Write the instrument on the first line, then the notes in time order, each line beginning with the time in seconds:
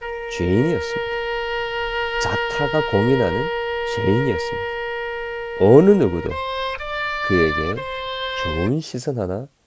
oboe
0.00 A#4
6.29 C5
6.78 D5
7.76 C5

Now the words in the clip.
죄인이었습니다. 자타가 공인하는 죄인이었습니다. 어느 누구도 그에게 좋은 시선 하나